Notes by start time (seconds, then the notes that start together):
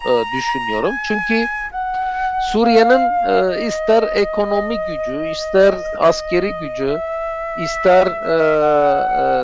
0.00 A#5
0.84 G#5
1.71 F#5
2.60 F5
3.44 D#5
6.86 E5
8.58 F#5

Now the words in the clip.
e, düşünüyorum. Çünkü Suriye'nin e, ister ekonomi gücü, ister askeri gücü, ister e,